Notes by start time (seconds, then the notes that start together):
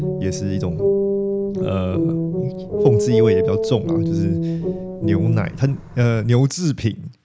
0.00 F#3
0.78 G3
1.53 F#3
1.93 E3
2.31 F#3
2.72 G#3
3.09 A3
3.84 E3
4.62 F#3
5.01 E3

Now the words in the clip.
也是一种呃讽刺意味也比较重啊，就是牛奶它呃牛制品